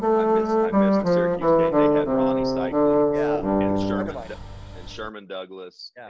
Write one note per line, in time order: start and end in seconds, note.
0.00 0.67 A3
0.71 1.03 G3
1.03 1.36 F3
1.40 1.70 E3
1.70 2.04 D3
2.04 2.70 C3
2.70 3.38 D3
3.41 4.08 G2